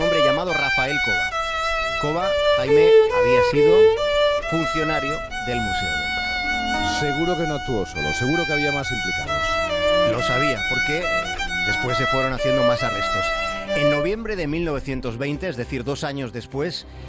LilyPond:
\new Staff \with { instrumentName = "violin" } { \time 4/4 \tempo 4 = 136 d''4 g''4 fis''4 e''4~ | e''4 d''4 a'4 b'4 | a'4 d''4 e''2 | fis''1~ |
fis''2 g''2 | fis''4 e''4 d''4 e''4 | fis''4 e''8 fis''16 g''16 fis''4 e''4 | d''4 e''2 d''4 | }